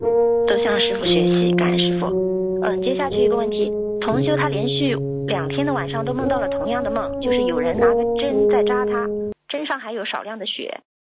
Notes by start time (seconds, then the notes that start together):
0.01 A#3
1.04 F3
2.06 F#3
3.11 G#3
4.11 C#3
6.23 C#4
7.23 B3
7.78 A#3
8.29 G#3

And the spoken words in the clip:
都向师傅学习，感恩师傅。嗯，接下去一个问题，同修他连续两天的晚上都梦到了同样的梦，就是有人拿个针在扎他，针上还有少量的血，